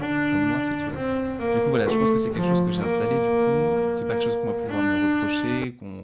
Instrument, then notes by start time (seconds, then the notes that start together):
double bass
0.00 D4
0.95 C4
1.39 A#3
1.89 A3
2.36 F3
2.81 A#3
4.69 D4